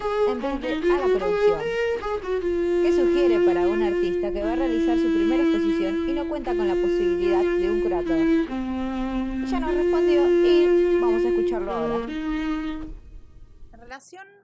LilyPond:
\new Staff \with { instrumentName = "viola" } { \time 4/4 \tempo 4 = 149 gis'4 cis'8 dis'8 f'8 fis'8 gis'4 | ais'4 gis'8 fis'8 f'2~ | f'2. e'4~ | e'1 |
f'1 | e'4 c'2. | f'1~ | f'4 ais4 dis'2 | }